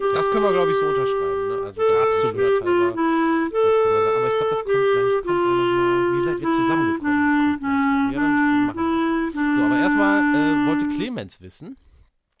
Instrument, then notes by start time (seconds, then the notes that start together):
clarinet
0.00 G4
1.76 A4
2.35 G4
2.62 F4
2.93 E4
3.50 A4
4.65 G4
5.23 F4
6.40 E4
7.00 D4
7.58 C#4
8.13 D4
8.74 E4
9.33 D4